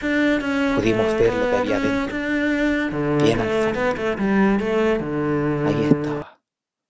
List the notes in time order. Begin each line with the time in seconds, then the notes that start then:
0.01 D4
0.41 C#4
0.83 A3
1.25 B3
1.67 C#4
2.10 D4
2.91 D3
3.36 A3
3.75 B3
3.96 A3
4.17 G3
4.59 A3
5.00 D3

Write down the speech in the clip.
Pudimos ver lo que había dentro, bien al fondo. Ahí estaba.